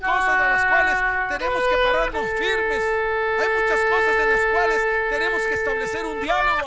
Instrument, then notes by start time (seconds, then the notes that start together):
oboe
0.00 F#4
1.40 B4
2.13 A4
6.28 D5